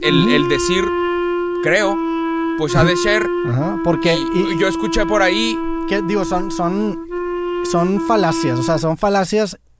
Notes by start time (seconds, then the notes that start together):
0.00 F4
1.77 E4
2.66 F4
3.57 E4
7.08 F4
7.93 E4